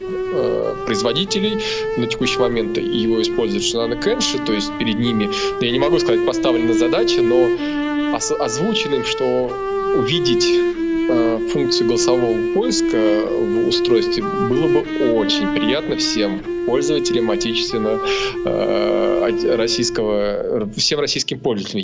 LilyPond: \new Staff \with { instrumentName = "viola" } { \time 4/4 \tempo 4 = 95 fis'4 g'4 a'4. g'8 | f'2 d'2 | g'4 f'4 e'4 f'4 | d'4 a'2 g'4 |
f'4 e'4 f'2 | e'4 f'4. g'8 f'8 dis'8 | d'4 dis'4 f'2 | g'4 f'2. | }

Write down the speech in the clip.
э, производителей на текущий момент его используют Shinano Kenshi, то есть перед ними, ну, я не могу сказать, поставлена задача, но озвучено им, что увидеть Э, функцию голосового поиска в устройстве было бы очень приятно всем пользователям отечественного э, российского, всем российским пользователям.